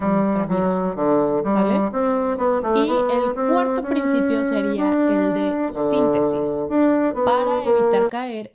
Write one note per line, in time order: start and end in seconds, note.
0.00 0.47 G3
0.48 0.95 F#3
0.95 1.43 D3
1.43 1.91 G3
1.92 2.37 C4
2.37 2.61 B3
2.62 2.86 A3
2.86 3.34 B3
3.34 3.82 C4
3.82 4.76 C#4
4.76 5.72 D4
5.74 6.69 D3
6.69 7.14 D4
7.14 7.61 B3
7.64 8.10 A#3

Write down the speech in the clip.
a nuestra vida. ¿Sale? Y el cuarto principio sería el de síntesis para evitar caer